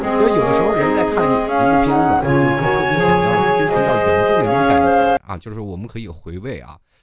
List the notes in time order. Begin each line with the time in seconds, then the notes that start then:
0.00 G#3 C4 G#4 D#5
0.37 A#3 C#4
0.75 C4 D#4
1.11 G#3 C4
1.47 C#4 F5
1.84 D#4 F#5
2.21 C#3 F4 C#5 G#5
2.60 D#3 F#4
2.95 F3 G#4
3.35 F#3
3.69 G#3 C5 D#5
4.43 C#4 C#5 F5
4.82 C5